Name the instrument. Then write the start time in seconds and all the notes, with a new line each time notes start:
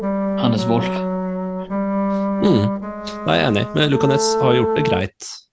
bassoon
0.00 G3
0.55 F#3
1.69 G3
2.80 G#3
3.90 A3